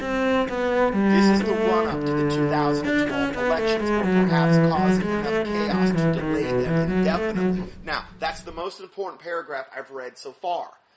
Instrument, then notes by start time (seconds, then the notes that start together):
cello
0.00 C4
0.48 B3
0.92 G3
1.42 A3
1.91 D3
2.84 D4
3.10 C#4
3.34 B3
3.57 A3
3.80 G#3
4.04 F#3
4.27 E3
4.77 F#3
5.01 G#3
5.24 A3
5.46 G#3
5.72 F#3
5.94 E3
6.20 D#3
6.42 B2
6.66 E3
6.87 F#3
7.15 A3
7.34 F#3